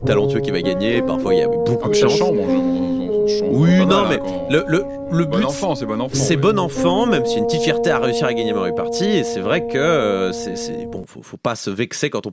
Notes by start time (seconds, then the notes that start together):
0.03 C#3
0.62 C#4
0.94 C4
1.25 A#3
1.84 G#3
2.45 C4
3.06 G#3
3.65 C#4
6.13 C#3
6.75 C4
7.05 A#3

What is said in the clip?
talentueux qui va gagner parfois il y a beaucoup Ah, de chance chambre, on, on- on- on chambre Oui, non, hein, mais le- le- joue. le bon but, enfant, c'est bon enfant. c'est bon enfant, même si une petite fierté à réussir à gagner Mario Party. Et c'est vrai que euh, c'est c'est- bon, faut, faut pas se vexer quand on